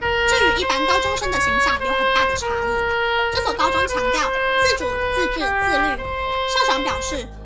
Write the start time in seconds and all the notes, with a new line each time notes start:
0.01 A#4
0.61 C5
1.21 C#5
1.79 C5
2.41 A#4
3.59 C5
3.88 B4
4.20 C5
4.79 B4
5.39 G4
5.97 C5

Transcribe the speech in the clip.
这与一般高中生的形象有很大的差异。这所高中强调自主、自治、自律。校长表示，